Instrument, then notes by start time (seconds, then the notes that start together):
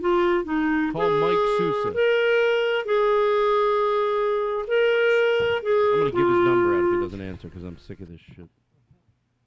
clarinet
0.00 F4
0.44 D#4
0.97 G#4
1.93 A#4
2.85 G#4
4.67 A#4
5.62 G#4
6.12 F4